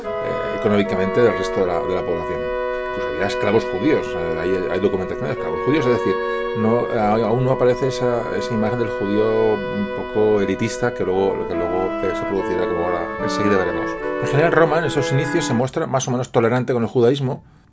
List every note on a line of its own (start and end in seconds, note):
0.00 0.83 G#3
0.00 0.82 G#4
0.00 0.83 B4
0.00 1.66 E5
0.83 1.65 A#3
0.83 11.50 F#4
0.83 1.64 C#5
1.64 5.35 B3
1.64 5.33 B4
1.64 5.35 D#5
5.35 6.98 A#3
5.35 6.99 C#5
6.98 11.09 B3
6.98 12.34 B4
6.98 11.51 D#5
11.12 11.51 A3
11.50 12.33 G#3
11.50 13.14 E4
11.50 12.33 E5
12.34 12.76 A3
12.34 14.80 A4
12.34 13.19 C#5
12.76 13.17 G#3
13.17 13.54 F#3
13.17 13.56 D4
13.17 13.58 D5
13.54 13.95 E3
13.54 13.97 E4
13.54 13.99 C#5
13.98 14.80 D3
13.98 14.79 F#4
13.98 15.62 B4
14.79 15.62 E3
14.79 15.19 E4
14.79 15.62 G#4
15.19 15.60 D4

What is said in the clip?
eh, económicamente del resto de la, de la, población. Incluso había esclavos judíos, eh, hay, hay, documentación de esclavos judíos, es decir, no, aún no aparece esa, esa, imagen del judío un poco elitista que luego, que luego eh, se producirá, como ahora enseguida veremos. En general, Roma en esos inicios se muestra más o menos tolerante con el judaísmo,